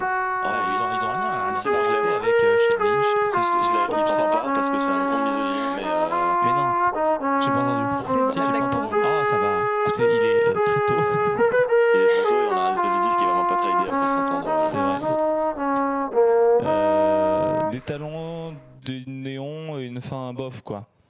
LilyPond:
\new Staff \with { instrumentName = "trombone" } { \time 4/4 \tempo 4 = 108 fis'2. gis'4 | ais'4 gis'4 f'4 dis'4 | cis'2~ cis'8 dis'8 f'4~ | f'8 dis'8 cis'4. c'8 cis'4 |
gis'2 ais'4 gis'4~ | gis'8 ais'16 b'16 ais'4 gis'8 fis'8 f'4~ | f'4 cis'4 dis'8 cis'8 dis'4 | cis'4 ais4 dis'2 | }